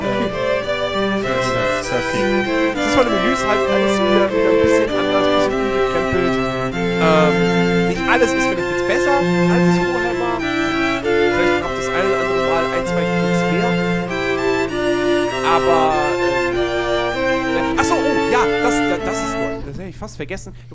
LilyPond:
<<
  \new Staff \with { instrumentName = "violin" } { \time 4/4 \tempo 4 = 98 d''2 e''4 g''4~ | g''8 f''8 e''4 d''4 c''4 | d''4 e''2 f''4~ | f''4 g''4 a''2~ |
a''4 g''4 f''4 e''4~ | e''4 f''2 g''8 a''8 | ais''2 a''4 g''4~ | g''4 a''4 f''4 e''4 | }
  \new Staff \with { instrumentName = "violin" } { \time 4/4 b'8 c''8 d''4 c''4 b'4 | c''8 d''4 c''4 b'8 a'4 | g'2. a'4~ | a'4 c''2.~ |
c''4 e''4 a'8 b'8 c''4~ | c''1 | d''4 e''4 c''4 d''4 | c''8 ais'8 a'2. | }
  \new Staff \with { instrumentName = "viola" } { \time 4/4 g'2.~ g'8 f'8 | e'8 d'8 e'16 f'16 g'4 f'8 e'4 | d'4 c'2.~ | c'4 e'4 f'2~ |
f'4 e'4 f'4 g'4~ | g'4 a'2 g'4 | f'4 g'4 f'2 | e'2 d'4 cis'4 | }
  \new Staff \with { instrumentName = "cello" } { \time 4/4 g8 a8 b8 g8 c'8 d'8 e'8 g8 | a8 b8 c'4 g4 a4 | b4 c'4 c4 f4~ | f4 c'4 f'4 f4 |
f'8 e'8 d'8 cis'8 d'4 c'4~ | c'4 f2 e'4 | d'4 c'4 f'4 ais4 | c'4 cis'4 d'4 a4 | }
>>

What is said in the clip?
okay. Ähm, ist, ist, ist ja okay. Es ist von den Menüs halt alles wieder, wieder ein bisschen anders, ein bisschen umgekrempelt. Ähm, nicht alles ist vielleicht jetzt besser, als es vorher war. Vielleicht braucht das eine oder andere Mal ein, zwei Klicks mehr. Aber, ähm, äh, achso, oh, ja, das, das, das ist neu. Das hätte ich fast vergessen. Du